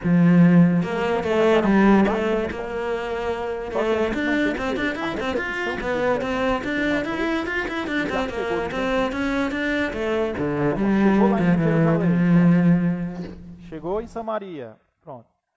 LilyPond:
\new Staff \with { instrumentName = "cello" } { \time 4/4 \tempo 4 = 145 f2 ais4 a4 | g4 a4 ais2~ | ais4 a4 d'4 c'8 d'8 | e'8 c'8 f'4 b4 c'4 |
d'4 e'4 f'8 e'8 d'8 c'8 | ais4 c'4 cis'4 d'4 | a4 d4 g4. f8 | e4 f2. | }